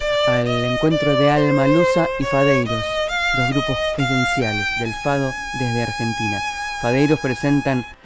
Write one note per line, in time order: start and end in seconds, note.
0.00 0.44 D5
0.45 0.89 D#5
0.90 1.34 D5
1.35 2.21 C5
2.21 2.65 C#5
2.65 3.09 D#5
3.09 3.51 F5
3.51 3.95 D#5
3.98 4.41 F5
4.41 4.84 G5
4.84 7.93 G#5